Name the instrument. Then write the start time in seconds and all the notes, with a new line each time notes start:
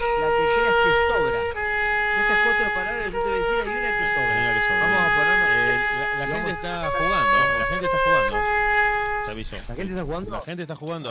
oboe
0.00 A#4
1.54 G#4
3.13 A#4
3.65 G#4
6.82 C#5
7.82 C5
8.31 G#4